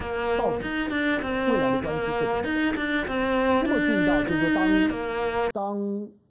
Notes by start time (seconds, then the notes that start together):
0.00 A#3
0.61 D#4
0.90 D4
1.22 C4
1.83 A#3
2.44 D#4
2.76 D4
3.07 C4
3.65 D4
4.28 D#4
4.90 A#3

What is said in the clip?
到底未来的关系会怎么走？你有没注意到，就是说当当